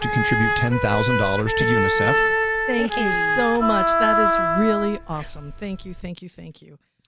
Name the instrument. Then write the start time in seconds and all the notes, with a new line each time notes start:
oboe
0.00 G#4
0.70 B4
1.45 A4
2.89 G#4
3.59 E4